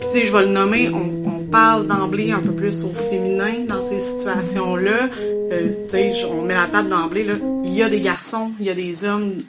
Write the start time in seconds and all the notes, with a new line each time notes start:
0.00 B3
0.74 E3
1.47 D#3
2.20 E3
2.94 A#3
3.69 B3
5.15 G#3
5.93 A#3
6.67 D#4
7.40 C4